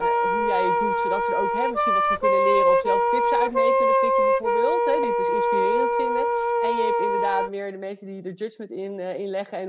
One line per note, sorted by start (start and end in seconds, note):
0.00 1.73 A#4
1.73 2.18 D5
2.21 2.83 C5
2.83 3.49 A#4
3.53 4.41 C5
4.42 7.49 A#4